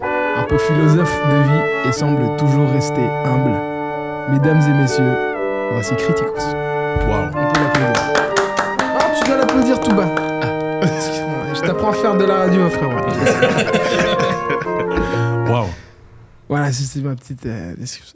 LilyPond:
<<
  \new Staff \with { instrumentName = "trumpet" } { \time 4/4 \tempo 4 = 123 b'4 cis''4 d''4 e''4 | fis''1~ | fis''4 g''4 fis''4 e''4~ | e''4 fis''2 a''4 |
g''4 ais''4 a''4 g''4~ | g''1 | dis''1 | f''8 dis''8 cis''4 c''8 ais'4. | }
  \new Staff \with { instrumentName = "horn" } { \time 4/4 fis'8 gis'8 a'2.~ | a'1~ | a'4 b'4 fis'4 b'4 | a'2. d''4~ |
d''2 dis''4 ais'4~ | ais'1~ | ais'8 gis'2 g'8 a'8 ais'8 | c''4. ais'8 a'4 f'4 | }
  \new Staff \with { instrumentName = "trombone" } { \time 4/4 d'4 e'4 d'4. cis'8 | d'1~ | d'1 | cis'4 d'2 f'4 |
d'4 g'4 dis'2~ | dis'2.~ dis'8 cis'8 | c'4. cis'8 dis'8 f'8 fis'4 | f'2 dis'8 cis'4. | }
  \new Staff \with { instrumentName = "tuba" } { \time 4/4 b4 a8 g8 fis8 d8 a4 | d2. d'4 | cis'4 b4 a4 g4 | a4 d2 d'4 |
ais8 a8 g4 c'8 d'8 dis'4 | dis1 | gis4. ais8 c'8 cis'8 c'8 ais8 | a8 f8 ais4 f4 ais,4 | }
>>